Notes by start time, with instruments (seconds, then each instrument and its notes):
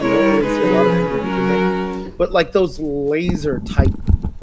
0.00 cello G#3, viola E4, violin A#4 C#5
0.20 cello G3
0.41 cello G#3, viola D#4, violin G#4 B4
0.64 cello F#3
0.84 cello F3, viola C#4
1.05 cello C#3
1.22 cello F#3, violin F#4 A#4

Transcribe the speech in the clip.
You don't really see a lot of people using them, but like those laser type